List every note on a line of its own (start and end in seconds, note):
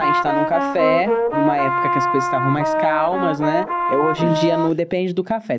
0.00 0.25 F4
0.27 0.52 D#4
0.52 0.76 C#4
0.76 1.02 C4
1.05 1.30 A#3
1.30 1.57 D#4
1.57 2.58 F4
2.58 3.11 D#4
3.12 3.38 C#4
3.41 3.67 D#4
3.68 4.17 F4
4.17 4.70 D#4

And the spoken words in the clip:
A gente tá num café, numa época que as coisas estavam mais calmas, né? Hoje em dia, no, depende do café.